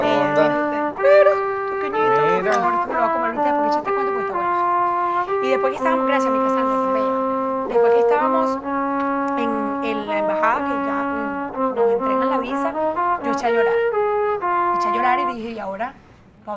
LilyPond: \new Staff \with { instrumentName = "trombone" } { \time 4/4 \tempo 4 = 125 d'2 g'2 | a'4 g'8 f'8 e'4 d'4 | g'4 f'2 g'4 | c'1 |
ais4 c'4 cis'2~ | cis'4 dis'4 cis'2 | c'8 ais8 c'4 cis'8 dis'8 f'8 cis'8 | ais'4 gis'4 f'2 | }